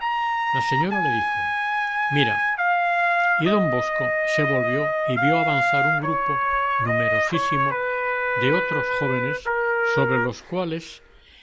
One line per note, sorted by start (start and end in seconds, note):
0.00 0.86 A#5
0.90 2.58 G#5
2.58 3.43 F5
3.44 5.15 D#5
5.15 6.01 F5
6.02 6.86 C#5
6.86 7.29 D#5
7.32 7.71 C#5
7.71 9.42 B4
9.45 10.31 A#4